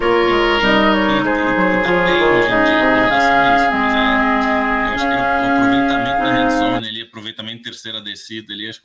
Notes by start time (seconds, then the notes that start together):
0.00 A#3 F4 A#4 C#5
0.29 G#3
0.61 G3 D#4 D#5
0.93 C#5
1.22 G#3 G#4 C5
1.56 F#3
1.85 F3 F4 C#5
2.18 D#3
2.48 C#3 D#4 D#5
2.78 C3
3.09 C#3 C#4 F5
3.69 G#3 C4 D#5
4.93 C#4 F5
6.17 C4 D#4